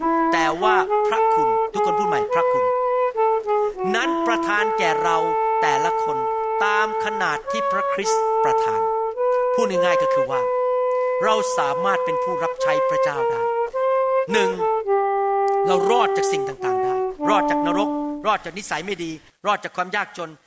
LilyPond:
\new Staff \with { instrumentName = "saxophone" } { \time 4/4 \tempo 4 = 105 e'4 fis'8 gis'8 a'4 gis'4 | b'4. a'8 gis'8 fis'8 e'4 | a'1~ | a'4 cis''4 a'2 |
b'4 c''4 b'2~ | b'2 c''4 ais'4 | c''4 ais'8 a'8 g'2~ | g'4 fis'4 d'2 | }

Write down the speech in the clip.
แต่ว่าพระคุณทุกคนพูดใหม่พระคุณนั้นประทานแก่เราแต่ละคนตามขนาดที่พระคริสต์ประทานพูดง่ายๆก็คือว่าเราสามารถเป็นผู้รับใช้พระเจ้าได้หนึ่งเรารอดจากสิ่งต่างๆได้รอดจากนรกรอดจากนิสัยไม่ดีรอดจากความยากจน